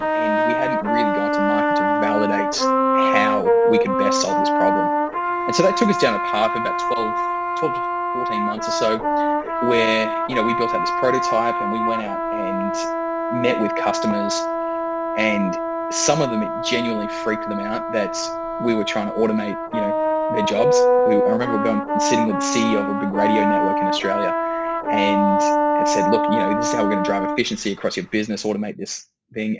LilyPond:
\new Staff \with { instrumentName = "trombone" } { \time 4/4 \tempo 4 = 70 dis'4 d'2 c'4 | ais8 c'8 d'4 f'2~ | f'2 e'8 d'8 e'4 | f'2 e'2~ |
e'1~ | e'2. dis'4 | b4 cis'8 d'8 cis'4 d'4 | e'4 d'2. | }